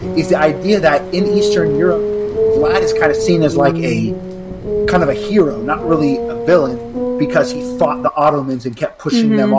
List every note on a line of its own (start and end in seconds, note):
0.02 1.15 F#3
1.15 2.31 G#3
2.33 3.48 A3
3.49 4.04 E3
4.04 4.62 F#3
4.64 5.77 G#3
5.77 6.92 A#3
6.94 8.08 B3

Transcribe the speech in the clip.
is the idea that in Eastern Europe, Vlad is kind of seen as like a kind of a hero, not really a villain, because he fought the Ottomans and kept pushing them mm-hmm.